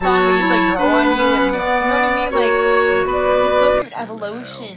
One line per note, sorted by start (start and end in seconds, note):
0.00 0.76 F#3
0.00 0.38 F#4
0.00 0.78 C#5
0.00 0.74 A5
0.38 0.76 E4
0.74 2.32 B3
0.74 1.15 D4
0.74 1.52 B4
0.74 2.28 F#5
1.15 1.54 C#4
1.52 2.30 B3
1.52 2.29 D5
2.30 3.05 A#3
2.30 3.82 F#4
2.30 3.06 C#5
2.30 3.07 C#5
3.05 3.82 B3
3.05 3.82 B4
3.12 3.82 D5